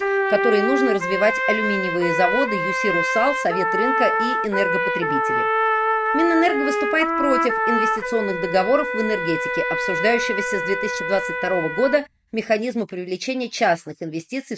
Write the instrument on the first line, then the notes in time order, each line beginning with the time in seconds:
trumpet
0.00 G4
1.00 C5
2.00 B4
2.47 C5
3.49 A4
4.51 B4
5.01 A4
6.47 G#4
7.00 E4
7.48 A4
8.01 B4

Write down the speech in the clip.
которой нужно развивать алюминиевые заводы ЮСИ «Русал», Совет рынка и энергопотребители. Минэнерго выступает против инвестиционных договоров в энергетике, обсуждающегося с 2022 года механизма привлечения частных инвестиций